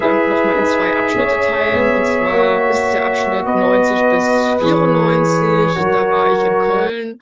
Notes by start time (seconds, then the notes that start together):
0.00 E4 G#4 B4 E5
0.56 D#4
1.15 C#4 C#5
1.73 B3
2.30 A#3 F#4
3.45 B3 B4 D#5
4.59 E3 G#4 C#5
5.75 F#3 F#4 A#4